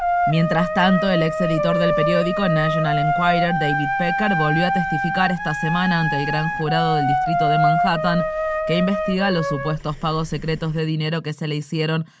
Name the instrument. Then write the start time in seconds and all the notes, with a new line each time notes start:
flute
0.00 F5
0.32 D#5
1.57 D5
2.20 D#5
2.83 F5
3.47 G5
5.36 G#5
6.65 F#5
7.26 F5
7.91 D#5
9.16 C#5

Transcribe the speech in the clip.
Mientras tanto, el ex editor del periódico National Enquirer, David Pecker, volvió a testificar esta semana ante el gran jurado del distrito de Manhattan que investiga los supuestos pagos secretos de dinero que se le hicieron